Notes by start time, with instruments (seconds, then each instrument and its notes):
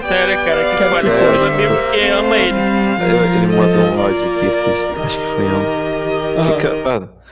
0.00 cello B3, viola G4, violin D5 G5
0.51 violin F5
1.00 cello C4, violin C5 E5
1.49 cello A#3
1.99 cello A3, viola C4, violin F5
2.49 cello G3
2.97 cello F3, viola F4, violin A#4
3.46 violin A4 D#5
3.92 cello A#3, violin A#4 D5
4.96 cello D#3, viola G4, violin D#5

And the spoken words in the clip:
Sério, cara, que Cara, foda. que Tem foda, um mano. amigo que ama ele. Eu- ele me mandou um áudio aqui, esse, acho que foi ontem. Aham. Fica, mano.